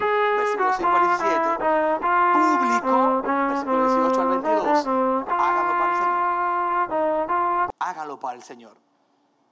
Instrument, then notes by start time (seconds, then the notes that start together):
trombone
0.00 G#4
0.58 F#4
0.82 F4
1.19 E4
1.60 D#4
2.02 F4
2.82 C4
3.25 C#4
3.65 C4
4.43 D#4
4.64 D4
4.84 C4
5.30 F4
6.89 D#4
7.28 F4